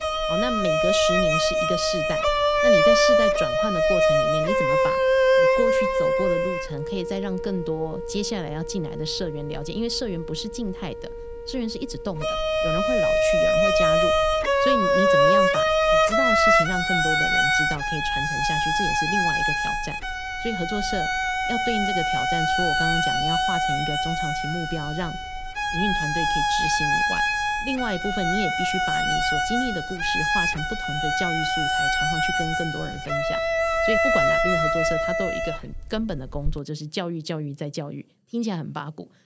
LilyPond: \new Staff \with { instrumentName = "violin" } { \time 4/4 \tempo 4 = 54 dis''2 d''4 dis''4 | c''2 ais'2~ | ais'2. dis''4~ | dis''4 cis''4 dis''8 e''8 fis''4 |
gis''2 fis''2~ | fis''2. gis''4~ | gis''4 fis''2 gis''8 fis''8~ | fis''4.~ fis''16 e''2~ e''16 | }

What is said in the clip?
好，那每隔十年是一个世代，那你在世代转换的过程里面，你怎么把你过去走过的路程，可以再让更多接下来要进来的社员了解？因为社员不是静态的。社员是一直动的，有人会老去，有人会加入，所以你怎么样把你知道的事情让更多的人知道，可以传承下去，这也是另外一个挑战。所以合作社要对应这个挑战，除了我刚刚讲你要化成一个中长期目标，让营运团队可以执行以外，另外一部分你也必须把你所经历的故事化成不同的教育素材，常常去跟更多人分享。所以不管哪边的合作社，它都有一个很根本的工作，就是教育、教育再教育，听起来很八股。